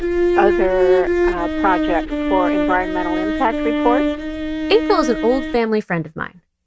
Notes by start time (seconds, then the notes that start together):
0.00 F4
0.69 F#4
1.05 F4
1.36 D#4
2.09 D4
2.79 D#4
3.50 D4
4.17 D#4